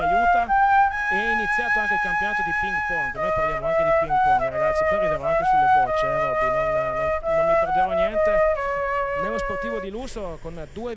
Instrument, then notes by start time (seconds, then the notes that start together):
flute
0.00 F5
0.48 G5
0.90 G#5
3.15 D#5
3.61 E5
4.07 F#5
4.39 E5
4.50 D#5
5.22 E5
5.41 F#5
5.85 D#5
7.22 E5
7.65 F#5
7.88 E5
8.11 D#5
8.55 C#5